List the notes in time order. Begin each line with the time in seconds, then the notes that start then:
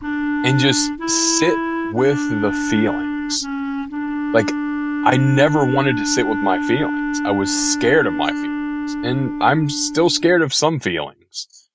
0.01 D4
0.98 E4
1.94 D4
3.40 C#4
3.88 D4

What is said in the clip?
And just sit with the feelings. Like I never wanted to sit with my feelings. I was scared of my feelings. And I'm still scared of some feelings.